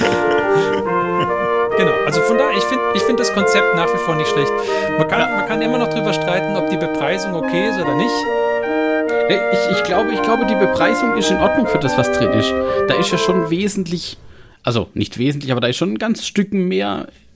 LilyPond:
<<
  \new Staff \with { instrumentName = "trumpet" } { \time 4/4 \tempo 4 = 142 ais'2 c''4 d''4 | dis''4 f''8 dis''8 d''4. dis''8 | f''4 d''2 dis''4 | f''4 g''2.~ |
g''4. gis''4 ais''4.~ | ais''8 g''4 f''2 g''8~ | g''4. f''4 g''4 f''8 | g''4 dis''4 d''4 c''4 | }
  \new Staff \with { instrumentName = "horn" } { \time 4/4 f'4 g'8 ais'4 a'8 ais'4~ | ais'4 c''4 ais'2 | c''4 ais'2.~ | ais'1~ |
ais'4. c''4 ais'4 d''8~ | d''8 dis''4 d''2 ais'8~ | ais'8 c''4. ais'4 dis''8 c''8 | d''4. c''4 b'8 a'4 | }
  \new Staff \with { instrumentName = "trombone" } { \time 4/4 d'2 f'2 | g'4 f'2 g'4 | f'2. dis'4~ | dis'8 d'8 dis'2.~ |
dis'2~ dis'8 f'4 ais'8~ | ais'2. gis'8 g'8 | f'8 dis'4 f'4 dis'4. | d'8 g'2 f'8 e'4 | }
  \new Staff \with { instrumentName = "tuba" } { \time 4/4 ais8 a8 g4 f4 ais4 | a8 g8 a4 ais4 a8 g8 | a4 ais4 gis4 g8 dis8 | ais4 dis2~ dis8 dis'8~ |
dis'8 cis'4 c'4 d'4 ais8~ | ais8 dis'4 ais2 dis'8 | d'8 c'4 d'4 dis'8 c'8 a8 | b4 c'4 g4 a4 | }
>>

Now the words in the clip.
Genau, also von daher, ich finde ich find das Konzept nach wie vor nicht schlecht. Man kann, ja. man kann immer noch drüber streiten, ob die Bepreisung okay ist oder nicht. Ich, ich, glaube, ich glaube, die Bepreisung ist in Ordnung für das, was drin ist. Da ist ja schon wesentlich, also nicht wesentlich, aber da ist schon ein ganz Stück mehr